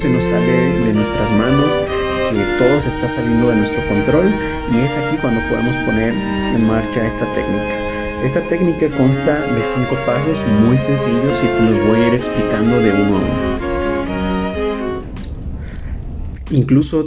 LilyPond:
<<
  \new Staff \with { instrumentName = "violin" } { \time 4/4 \tempo 4 = 128 c''2 d''2 | dis''4 f''4 g''2~ | g''2 f''4 g''4~ | g''4 ais''4 gis''2~ |
gis''2. f''4~ | f''2 dis''2 | f''4 cis''4 dis''4 f''4 | dis''4 cis''4 dis''2 | }
  \new Staff \with { instrumentName = "violin" } { \time 4/4 a'2 ais'4 d''4 | c''4 ais'2.~ | ais'1~ | ais'2 c''2~ |
c''2. gis'4 | cis''2. c''4~ | c''4 ais'4 gis'2~ | gis'8 fis'8 f'4 ais'4 gis'8 fis'8 | }
  \new Staff \with { instrumentName = "viola" } { \time 4/4 f'2. g'4~ | g'4 f'4 dis'2~ | dis'2 d'4 dis'4~ | dis'1~ |
dis'2. cis'4 | gis'4 ais'2 gis'4 | f'2 dis'4 cis'4 | c'4 cis'2 c'4 | }
  \new Staff \with { instrumentName = "cello" } { \time 4/4 f2 ais4 b4 | c'4 d'4 dis'2 | dis2 ais4 dis'4~ | dis'4 g4 gis2~ |
gis2. cis'8 dis'8 | cis'8 c'8 ais8 gis8 g4 gis4 | a4 ais4 c'4 cis'4 | gis4 ais8 gis8 fis4 gis4 | }
>>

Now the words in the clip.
se nos sale de nuestras manos, que todo se está saliendo de nuestro control y es aquí cuando podemos poner en marcha esta técnica. Esta técnica consta de cinco pasos muy sencillos y te los voy a ir explicando de uno a uno. Incluso